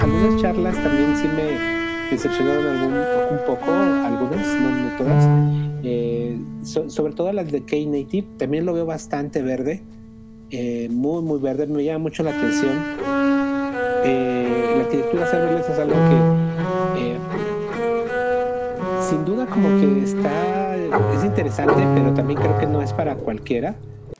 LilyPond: \new Staff \with { instrumentName = "double bass" } { \time 4/4 \tempo 4 = 83 a4 d'4 e'4 f'4 | b4 cis'4 d'4 d4 | a1~ | a1~ |
a4 d'4 cis'4 b4 | ais4 b4 e4 fis4 | gis8 ais8 b4 fis4 g4 | gis4 gis,4 cis4 gis,4 | }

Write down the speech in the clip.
Algunas charlas también sí me decepcionaron algún, un poco, algunas, no, no todas. Eh, sobre todo las de Knative, también lo veo bastante verde, eh, muy, muy verde. Me llama mucho la atención eh, la arquitectura serverless es algo que eh, sin duda como que está, es interesante, pero también creo que no es para cualquiera.